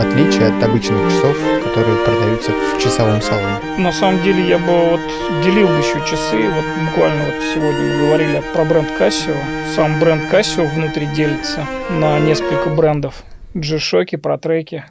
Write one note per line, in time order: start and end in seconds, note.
0.00 0.99 G3
0.00 0.60 A#3
0.00 0.78 D4
0.00 0.58 G4
0.58 0.80 C4
0.58 0.78 A4
0.81 1.22 D4
0.81 1.40 G4
0.81 1.42 A#4
0.99 1.18 F3
1.18 1.58 D#3
1.18 1.60 D#4
1.40 1.59 A4
1.40 1.61 C5
1.59 2.41 A#3
1.59 2.40 F4
1.59 2.39 A#4
1.59 2.41 D5
2.40 3.40 D#4
2.40 2.58 D#4
2.40 3.20 G4
2.40 2.81 A#4
2.58 2.78 D4
2.79 2.99 C4
2.79 3.21 D#5
3.00 3.20 A#3
3.20 3.38 G#3
3.20 3.40 C5
3.20 3.61 F5
3.38 3.58 A#3
3.38 3.59 D4
3.38 11.60 A#4
3.59 5.20 D#3
3.59 5.18 D#4
3.59 5.19 G5
5.18 6.00 A#3
5.18 5.98 F4
5.18 5.98 D5
5.98 7.20 D#3
5.98 7.60 D#4
5.98 6.38 D#5
6.41 7.39 G5
7.21 7.58 D#4
7.39 7.59 G#5
7.58 8.38 D4
7.58 8.41 F4
7.58 8.19 A#5
8.19 8.39 G#5
8.41 9.19 D#4
8.41 11.99 D#4
8.41 12.00 G5
9.19 11.17 D#3
11.17 11.37 D#4
11.41 11.61 D4
11.60 11.81 C4
11.60 12.37 C5
11.81 12.01 A#3
11.99 12.41 A3
11.99 12.79 F4
11.99 12.30 F5
12.31 12.39 D#5
12.37 12.83 A#3
12.37 12.77 A#4
12.37 12.79 C#5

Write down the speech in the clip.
отличие от обычных часов, которые продаются в часовом салоне? На самом деле я бы вот делил бы еще часы. Вот буквально вот сегодня мы говорили про бренд Casio. Сам бренд Casio внутри делится на несколько брендов. G-Shock, протреки.